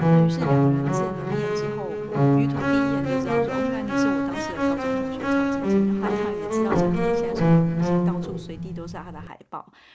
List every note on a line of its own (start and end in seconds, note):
0.00 0.43 E3
0.45 0.87 C#3
0.87 1.30 F#3
1.30 2.15 G#3
2.15 2.58 C#3
2.60 3.04 C#4
3.04 3.25 C4
3.26 3.47 A#3
3.47 3.88 C4
3.88 4.31 C#4
4.33 4.55 D#4
4.55 4.76 C#4
4.76 5.20 C4
5.22 5.62 C#4
5.62 6.06 G3
6.08 6.49 G#3
6.49 6.71 A3
6.74 6.94 F3
6.94 7.38 A#3
7.39 7.80 E3
7.80 8.24 F3